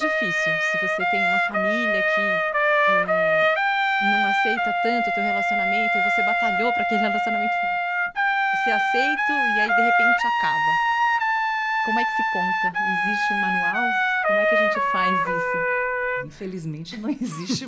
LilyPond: \new Staff \with { instrumentName = "trumpet" } { \time 4/4 \tempo 4 = 118 dis''2 f''4 dis''4~ | dis''4 d''4 dis''4 g''4~ | g''4 f''2.~ | f''1 |
g''2 gis''4 f''4 | ais''2 a''2~ | a''4 gis''2 fis''4 | dis''4 cis''4 b'2 | }